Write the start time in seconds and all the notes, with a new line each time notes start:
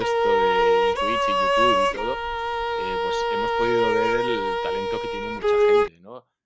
0.00 A#4
0.96 C#5
1.96 A#4
5.41 G#4